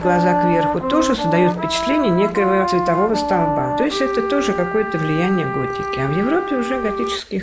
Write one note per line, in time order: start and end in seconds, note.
0.00 0.78 D4
0.79 1.17 C4
1.17 1.55 D4
1.57 2.33 E4
2.33 3.11 F4
3.11 3.89 D4
3.89 7.20 G4